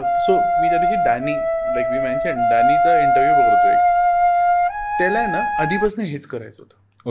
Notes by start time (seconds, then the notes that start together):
0.00 F5
1.19 E5
2.35 F5
4.68 G#5